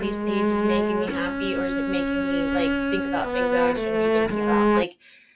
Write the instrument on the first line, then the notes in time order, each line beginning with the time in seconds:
cello
0.00 G#3
1.10 C#4
3.23 B3
3.75 A3
4.30 G#3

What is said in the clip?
these pages making me happy or is it making me like think about things that i shouldn't be thinking about like